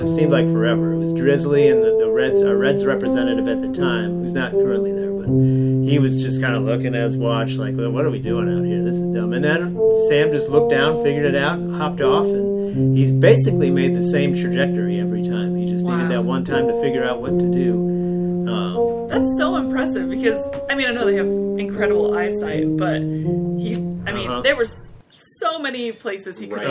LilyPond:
\new Staff \with { instrumentName = "tuba" } { \time 4/4 \tempo 4 = 80 e2 a4 g4 | c'4 f4 g4 c4~ | c2. f4~ | f4 a4 ais4 f4 |
g4 c4 f2~ | f2 ais4 f4~ | f4 ais8 c'4. cis'4 | g4 gis4 dis4 f4 | }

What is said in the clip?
It seemed like forever. It was Drizzly and the, the Reds, our Reds representative at the time, who's not currently there, but he was just kind of looking at his watch, like, well, "What are we doing out here? This is dumb." And then Sam just looked down, figured it out, and hopped off, and he's basically made the same trajectory every time. He just Wow. needed that one time to figure out what to do. Um, That's so impressive because I mean I know they have incredible eyesight, but he I mean Uh-huh. there were so many places he could have.